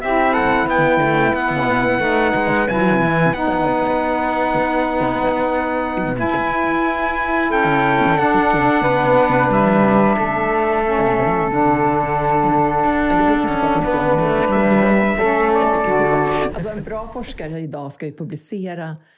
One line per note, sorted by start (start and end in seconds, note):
0.00 0.66 C4
0.00 2.00 E4
0.00 0.32 G4
0.00 0.33 E5
0.32 0.65 A4
0.32 0.67 F#5
0.65 0.99 B3
0.65 7.48 B4
0.65 1.34 G5
1.00 1.33 A3
1.33 1.98 B3
1.33 2.68 F#5
1.98 2.32 A3
1.98 2.66 D#4
2.35 2.69 G#3
2.67 3.00 F#3
2.67 3.33 E4
2.67 3.33 G#5
3.00 3.32 E3
3.32 6.16 B3
3.32 6.15 D#4
3.32 6.17 F#5
6.15 8.15 E4
6.15 7.51 E4
6.15 7.51 G#5
7.49 8.18 C#4
7.49 8.82 A4
7.49 8.17 G5
8.16 10.82 D4
8.16 8.85 D4
8.16 9.51 F#5
8.82 9.49 B3
8.82 10.15 B4
9.49 10.15 G3
9.49 11.52 E5
10.16 11.50 A3
10.16 13.82 A4
10.83 11.49 C#4
11.49 12.83 D3
11.49 15.16 D4
11.49 14.51 F#5
12.83 13.47 D4
13.47 13.81 C#4
13.84 14.18 B3
13.84 15.17 B4
14.19 14.47 A3
14.47 15.14 G3
14.47 15.51 E5
15.17 15.84 A3
15.17 15.84 C#4
15.17 16.51 A4
15.54 16.54 D5
15.84 16.51 D3
15.84 16.51 F#4